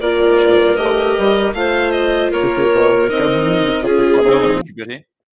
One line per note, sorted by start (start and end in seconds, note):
0.00 0.77 A#3
0.00 0.77 F4
0.00 1.54 A#4
0.00 0.76 D5
0.76 1.15 A3
0.76 1.54 G4
0.76 1.53 D#5
1.18 1.53 G3
1.53 2.30 A3
1.53 3.08 F4
1.53 2.30 C5
1.53 1.91 F5
1.91 2.29 D#5
2.30 3.09 A#3
2.30 3.84 A#4
2.30 3.09 C#5
3.08 3.84 C4
3.08 3.82 D#4
3.08 3.84 D#5
3.82 4.23 C#4
3.82 4.20 F4
3.82 4.61 G#4
4.24 4.61 C4
4.24 4.61 D#4